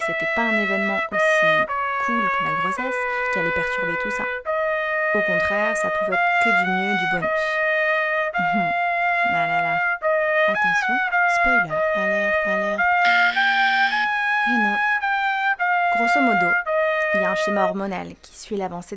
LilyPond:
\new Staff \with { instrumentName = "trumpet" } { \time 4/4 \tempo 4 = 108 e''2 dis''4 cis''4~ | cis''4 b'2. | dis''2. f''4 | fis''4 dis''2 f''4~ |
f''2 dis''4 gis''8 fis''8 | f''4 dis''2 f''4 | g''4 gis''2 g''4 | f''2 dis''2 | }